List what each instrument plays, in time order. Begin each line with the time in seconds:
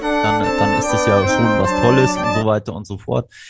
0.00 bassoon D4, saxophone D4, flute A4, violin F#5
0.43 bassoon C4, violin A5
0.82 bassoon B3, flute D5, violin G5
1.22 bassoon C4, saxophone D#4, flute C5
1.65 bassoon F#3, saxophone D4, violin A5
2.05 flute D5
2.15 violin G5
2.23 violin A5
2.33 flute D#5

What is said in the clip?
dann, dann ist das ja schon was Tolles und so weiter und so fort